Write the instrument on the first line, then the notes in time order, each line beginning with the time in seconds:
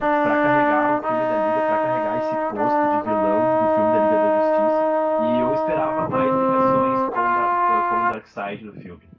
trombone
0.00 D4
1.02 D#4
2.55 D4
3.05 D#4
6.10 C4
7.15 F4